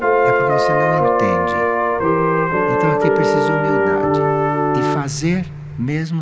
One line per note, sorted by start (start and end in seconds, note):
0.00 0.97 A3
0.00 2.01 F4
0.00 1.50 C5
0.00 0.49 F5
0.49 0.99 D#5
0.97 1.97 A#3
0.97 1.99 D5
1.51 2.50 A#4
1.99 2.50 E3
1.99 2.51 G4
1.99 2.99 C5
2.50 3.00 F#3
2.50 5.01 D4
2.50 3.50 A4
3.00 4.00 G3
3.00 4.00 A#4
3.54 4.53 G4
4.01 5.02 D3
4.01 5.01 A4
4.53 5.03 F#4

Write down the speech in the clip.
é porque você não entende. Então aqui precisa humildade e fazer mesmo